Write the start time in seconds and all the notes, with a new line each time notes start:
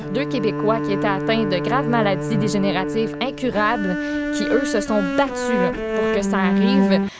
0.00 D3
3.55 D4
4.86 C#4
5.28 B3
5.76 A3
6.19 G3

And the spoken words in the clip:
deux Québécois qui étaient atteints de graves maladies dégénératives incurables qui, eux, se sont battus là, pour que ça arrive,